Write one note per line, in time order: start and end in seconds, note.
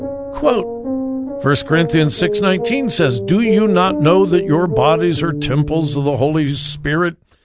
0.00 0.42 C#4
0.42 0.83 A#3
0.83 1.26 C4
1.26 1.69 C#4
1.69 2.11 A#3
2.17 2.58 G#3
2.58 2.97 A#3
2.97 3.40 G3
3.43 3.86 A3
3.86 4.29 D4
4.29 4.69 G3
4.69 5.12 A3
5.14 6.00 D3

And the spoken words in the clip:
quote, 1 Corinthians 6:19 says, "Do you not know that your bodies are temples of the Holy Spirit